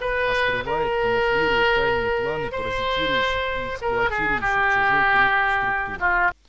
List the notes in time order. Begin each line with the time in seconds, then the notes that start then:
0.00 B4
0.65 A#4
2.51 C5
3.81 A#4
4.10 G#4
4.40 G4
5.99 F4